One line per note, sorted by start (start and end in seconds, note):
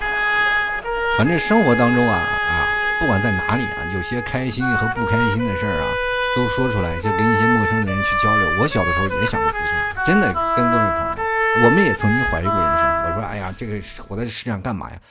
0.00 0.82 G#4
0.84 1.24 A#4
1.24 4.55 G#4
4.59 4.95 F#4
4.95 5.36 A#4
5.38 7.03 B4
7.03 7.86 A4
7.86 8.69 D5
8.70 9.09 C#5
9.09 9.30 B4
9.32 9.52 A4
9.52 9.94 G#4
9.95 10.33 F#4
10.33 11.16 E4
11.16 11.98 A4
11.98 12.40 G#4
12.43 13.26 E4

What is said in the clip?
反正生活当中啊啊，不管在哪里啊，有些开心和不开心的事儿啊。都说出来，就跟一些陌生的人去交流。我小的时候也想过自杀，真的跟各位朋友，我们也曾经怀疑过人生。我说，哎呀，这个活在世上干嘛呀？